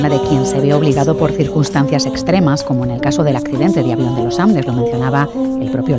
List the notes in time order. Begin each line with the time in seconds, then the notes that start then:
0.01 G3
1.75 C4
2.37 C#4
2.98 D4
3.55 E4
4.17 F4
4.76 A#3
5.34 C4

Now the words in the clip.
la de quien se ve obligado por circunstancias extremas, como en el caso del accidente de avión de los Andes, lo mencionaba el propio